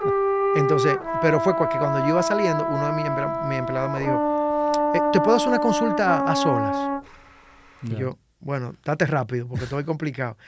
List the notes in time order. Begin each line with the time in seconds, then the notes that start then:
0.00 G4
1.00 E4
4.04 D4
6.02 C#4